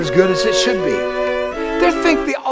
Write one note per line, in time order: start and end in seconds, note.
0.00 0.76 A#3
0.00 1.52 F#4
0.00 0.77 C#5
0.00 0.79 C#5
0.76 1.52 B3
0.76 1.54 B4
0.76 1.51 D5
1.51 2.29 C#4
1.51 2.29 E4
1.51 1.92 A4
1.51 2.27 E5
1.93 2.29 G4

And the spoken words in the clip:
as good as it should be. They think the,